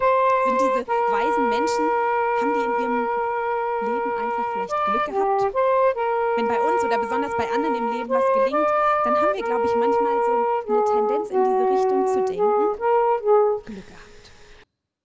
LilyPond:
\new Staff \with { instrumentName = "saxophone" } { \time 4/4 \tempo 4 = 141 c''2 ais'2~ | ais'1~ | ais'2. d''4 | g'4 c''4 ais'2~ |
ais'2. c''4 | d''2 ais'2~ | ais'4 gis'4. fis'4.~ | fis'4 gis'4 ais'4 gis'4 | }